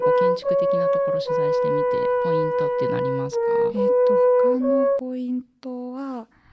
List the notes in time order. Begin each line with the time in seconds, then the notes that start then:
0.00 B4
0.42 C#5
1.26 B4
3.32 A#4
3.75 B4
4.61 C#5